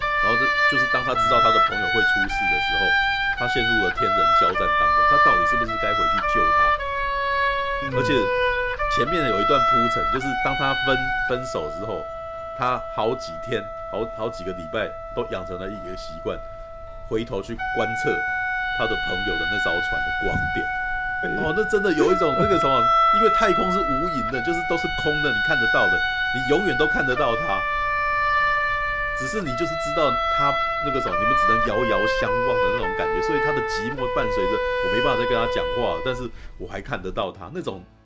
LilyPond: \new Staff \with { instrumentName = "oboe" } { \time 4/4 \tempo 4 = 53 d''4 e''8 fis''8 g''4 fis''8 e''8 | d''4 e''8 d''8 cis''4 b'8. d''16 | e''4 fis''4 e''2~ | e''2.~ e''8 fis''8~ |
fis''2.~ fis''8 e''8~ | e''4. fis''2~ fis''8 | d''2 e''4. d''8 | c''8 b'8 a'4 b'2 | }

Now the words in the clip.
然后这就是当他知道他的朋友会出事的时候，他陷入了天人交战当中。他到底是不是该回去救他？而且前面有一段铺陈，就是当他分分手之后，他好几天、好好几个礼拜都养成了一个习惯，回头去观测他的朋友的那艘船的光点。哦，那真的有一种 那个什么，因为太空是无垠的，就是都是空的，你看得到的，你永远都看得到他。只是你就是知道他那个什么，你们只能遥遥相望的那种感觉，所以他的寂寞伴随着我没办法再跟他讲话，但是我还看得到他那种